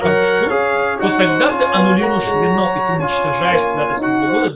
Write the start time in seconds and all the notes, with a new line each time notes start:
0.00 F#3 A#4 C#5 F#5
0.49 C#4 G#4 F5
0.98 D#4 F#4 F#5
1.25 C5
1.48 C#4 F4 C#5 G#5
1.74 B3
1.99 A#3 F#4 A#5
2.25 G#3
2.52 F#3
2.98 C#4 F4 G#5
3.51 A#3
3.97 D#4 F#4 F#5
4.26 C5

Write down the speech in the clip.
там чуть-чуть, то тогда ты аннулируешь вино, и ты уничтожаешь святость седьмого года, это